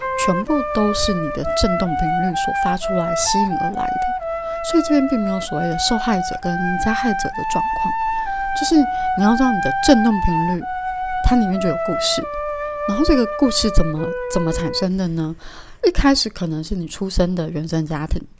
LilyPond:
\new Staff \with { instrumentName = "flute" } { \time 4/4 \tempo 4 = 129 c''4 d''2 e''4 | fis''4 g''4 e''4 a''8 g''8 | fis''4 e''2~ e''8. fis''16~ | fis''4.~ fis''16 g''2 a''16~ |
a''4.~ a''16 g''4 fis''4 g''16~ | g''4.~ g''16 a''4 fis''4~ fis''16~ | fis''8. e''4. d''4.~ d''16~ | d''2 b'2 | }